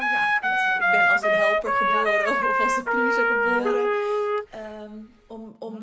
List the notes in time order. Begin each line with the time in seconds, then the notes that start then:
0.00 G#5
0.42 F#5
0.80 F5
1.22 D#5
1.65 C#5
2.05 D#5
2.25 C#5
2.42 C5
2.86 A#4
3.64 G#4